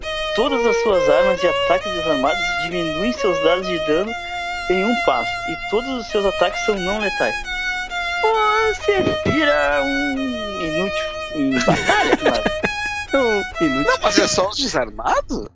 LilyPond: \new Staff \with { instrumentName = "violin" } { \time 4/4 \tempo 4 = 133 dis''4 ais'4 c''4 cis''4 | dis''4 f''4 dis''4 cis''4 | dis''4 f''2.~ | f''4. dis''4 f''8 fis''8 gis''8~ |
gis''8 fis''4 f''4 fis''4 dis''8~ | dis''8 e''4 fis''4 dis''4.~ | dis''4. e''8 fis''4 dis''4 | gis''4 fis''4 e''4 dis''4 | }